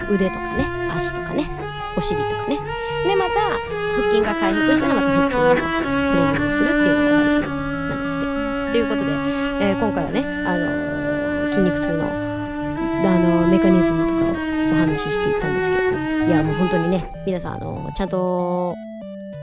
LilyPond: \new Staff \with { instrumentName = "cello" } { \time 4/4 \tempo 4 = 113 f'2. gis'4~ | gis'4 ais'2 gis'4 | e'8 dis'8 cis'4 b8 e'8 cis'4 | d'2 cis'2~ |
cis'2. d'4~ | d'1 | e'2. dis'4 | gis'4 fis'4 dis'4 gis'4 | }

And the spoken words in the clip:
腕とかね、足とかね、お尻とかね。で、また、腹筋が回復したらまた腹筋のトレーニングをするっていうのが大事なんですって。ということで、えー、今回はね、あのー、筋肉痛の、あのー、メカニズムとかをお話ししていったんですけれども。いや、もう本当にね、皆さん、あのちゃんと、